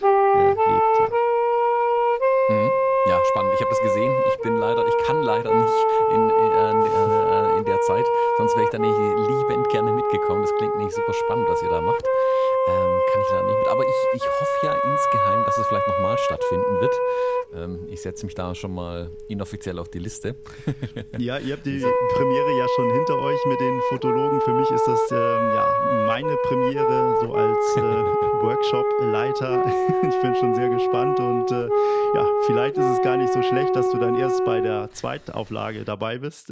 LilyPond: \new Staff \with { instrumentName = "saxophone" } { \time 4/4 \tempo 4 = 55 g'8 a'8 ais'4 c''2 | ais'4 a'2 ais'4 | gis'2 ais'4 c''4~ | c''4 cis''2 b'4 |
gis'1 | b'2 a'4 cis''4 | b'8 a'8 gis'2 fis'4~ | fis'4 gis'4 fis'2 | }